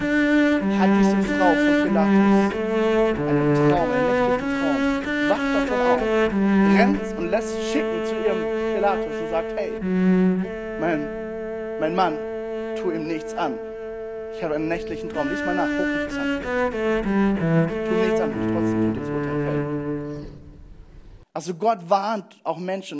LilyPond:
\new Staff \with { instrumentName = "cello" } { \time 4/4 \tempo 4 = 95 d'4 g4 d'4 g4 | a4 d4 b4 cis'4 | d'8 cis'8 b8 a8 g4 a4~ | a2.~ a8 fis8~ |
fis8 a2.~ a8~ | a1 | d'4. cis'8 b8 a8 g8 e8 | a4 a,4 d2 | }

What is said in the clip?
hat diese Frau von Pilatus einen Traum, einen nächtlichen Traum, wacht davon auf, rennt und lässt schicken zu ihrem Pilatus und sagt, hey, mein, mein Mann, tu ihm nichts an. Ich habe einen nächtlichen Traum. Lies mal nach, hochinteressant. Tu ihm nichts an und trotzdem tut er das Urteil fällen. Also Gott warnt auch Menschen.